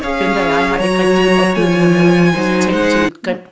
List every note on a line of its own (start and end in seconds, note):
0.00 0.78 C#4
0.00 0.79 G#4
0.00 2.31 C#5
0.00 0.79 F5
0.78 1.55 F#3
0.78 1.56 F#4
0.78 1.54 A#5
1.54 2.33 F3
1.54 2.34 F4
1.54 2.70 G#5
2.33 2.72 F#3
2.33 3.09 D#4
2.33 3.09 C5
2.72 3.09 G#3
2.72 3.09 F#5